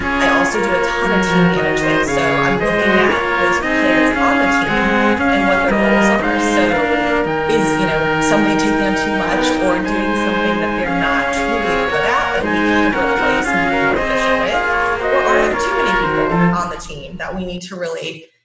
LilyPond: <<
  \new Staff \with { instrumentName = "trumpet" } { \time 4/4 \tempo 4 = 116 cis''2. dis''4 | f''4 dis''4 cis''4 dis''4 | f''4 fis''4 f''4 dis''4 | f''2 g''2~ |
g''2. gis''4~ | gis''4 f''2 fis''4 | gis''4 fis''4 f''4 dis''4 | f''8 cis''8 dis''4 cis''4 c''4 | }
  \new Staff \with { instrumentName = "oboe" } { \time 4/4 gis'4 ais'2~ ais'8 c''8 | cis''4 c''4 ais'4 gis'4~ | gis'2. ais'4 | c''4 ais'2.~ |
ais'2. c''4~ | c''4 gis'4 cis''2 | c''4 ais'4 gis'8 ais'8 c''4 | f'4 c''4 ais'4. a'8 | }
  \new Staff \with { instrumentName = "cello" } { \time 4/4 f'2 fis'2 | gis'4. fis'8 f'4 dis'4 | cis'4 gis4 cis'4 ais4 | dis'4 d'4 dis'2~ |
dis'1~ | dis'4 cis'4 gis'4 ais'4 | dis'4 cis'8 dis'8 f'8 fis'8 gis'4~ | gis'4 fis'4 f'4 fis'8 f'8 | }
  \new Staff \with { instrumentName = "cello" } { \time 4/4 cis'4 ais4 fis8 f8 dis4 | cis4 gis4 ais4 c'4 | cis'4 c'4 cis'4 g4 | gis4 ais4 dis2~ |
dis4 dis'4 b8 ais8 gis4~ | gis4 cis'4. c'8 ais4 | gis4 ais8 c'8 cis'4 c'4 | ais4. a8 ais4 dis8 f8 | }
>>